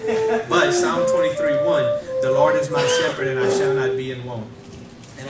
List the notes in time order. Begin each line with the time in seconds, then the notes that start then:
0.00 A4
0.48 F4
0.92 C5
1.35 D5
2.05 C5
2.68 B4
3.17 G4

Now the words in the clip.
But Psalm 23:1, the Lord is my shepherd, and I shall not be in want. And